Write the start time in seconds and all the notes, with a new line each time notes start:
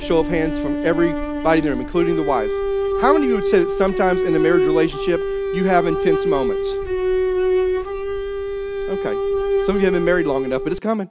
0.00 D4
1.94 G4
3.89 F#4
4.91 G4
6.85 F#4
7.84 G4